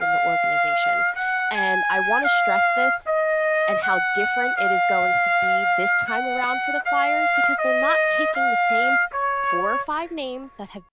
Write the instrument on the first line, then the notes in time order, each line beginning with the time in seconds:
trumpet
0.00 F5
1.15 F#5
1.53 G#5
2.23 F5
3.06 D#5
3.81 F#5
4.56 F5
6.07 F#5
6.85 F5
7.57 D#5
8.34 F5
9.11 C#5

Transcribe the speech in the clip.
in the organization. And I want to stress this and how different it is going to be this time around for the Flyers because they're not taking the same four or five names that have